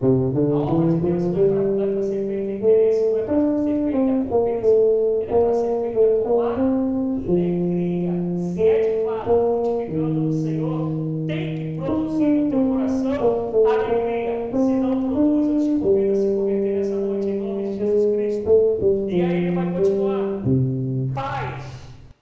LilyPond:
\new Staff \with { instrumentName = "tuba" } { \time 4/4 \tempo 4 = 91 c8 d8 e8 f8 g2 | a4 d'4 c'8 ais8 a4 | ais4 a8 ais8 c'4 f4~ | f4 a4 ais4 dis4~ |
dis2 dis'8 d'8 c'4 | ais8 a8 ais4 c'4 d'4 | g2. gis4 | a8 g8 f4 g4 c4 | }